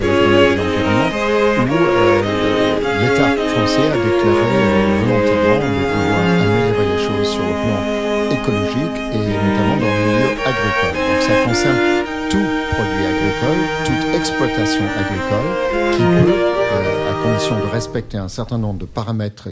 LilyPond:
<<
  \new Staff \with { instrumentName = "violin" } { \time 4/4 \tempo 4 = 107 cis''4 dis''2 cis''4 | dis''4 f''4 dis''4 cis''4~ | cis''4 c''4 f''2 | dis''1~ |
dis''4. gis''4 g''4 gis''8~ | gis''8 f''4 g''2~ g''8~ | g''1 | f''8 dis''8 d''4 dis''2 | }
  \new Staff \with { instrumentName = "violin" } { \time 4/4 gis'4. ais'8 c''4 ais'4 | gis'2. ais'4~ | ais'4 gis'2.~ | gis'1~ |
gis'8 ais'4 c''4 cis''4 c''8~ | c''8 ais'2.~ ais'8~ | ais'2. c''4~ | c''8 ais'16 gis'16 ais'2. | }
  \new Staff \with { instrumentName = "viola" } { \time 4/4 f'4 dis'4 gis'4 f'4 | dis'4 cis'4 dis'4 f'4 | dis'2 cis'2 | c'1~ |
c'8 dis'2 ais'4 dis'8~ | dis'8 f'4 dis'2~ dis'8~ | dis'1 | f'4. g'16 gis'16 g'2 | }
  \new Staff \with { instrumentName = "cello" } { \time 4/4 cis'4 c'4 gis4 ais4 | c'4 cis'4 c'4 ais8 gis8 | g4 gis4 cis8 dis8 f8 cis8 | gis1~ |
gis8 g4 gis4 ais4 c'8~ | c'8 d'4 dis'2 dis8~ | dis4. dis'4 d'8 c'8 ais8 | gis8 f8 ais8 ais,8 dis2 | }
>>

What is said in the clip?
le Grenelle de l'environnement, où euh, l'État français a déclaré euh, volontairement de vouloir améliorer les choses sur le plan écologique et notamment dans le milieu agricole. Donc, ça concerne tout produit agricole, toute exploitation agricole qui peut, euh, à condition de respecter un certain nombre de paramètres